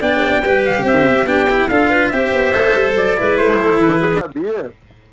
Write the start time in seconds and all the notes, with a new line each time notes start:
0.00 B3 D4 D5 G5
0.43 G3 G4 B4
0.65 F5
0.83 C4 C5 E5
1.25 B3 D4 G4 G5
1.49 E4
1.69 D4 F4 A4 F5
1.90 B4
2.08 C4 G4 C5 E5
2.33 B3
2.54 A3 A4
2.74 G3
2.95 F#3 D5
3.17 G#3 E4 B4
3.37 A3 C5
3.60 A4
3.77 E3 B4
3.99 G#4
4.13 D4